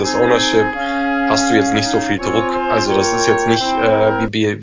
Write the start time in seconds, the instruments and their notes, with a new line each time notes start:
0.00 bassoon C4, clarinet D#4, oboe G#4, flute G#5
0.73 bassoon C#4, clarinet C#4, flute F5
1.80 clarinet D#4
2.17 bassoon C4, clarinet F4, oboe C#5, flute G#5
2.52 oboe C5
2.85 bassoon A#3, oboe C#5, flute G5
3.58 bassoon C4, clarinet E4, oboe C5
3.91 oboe A#4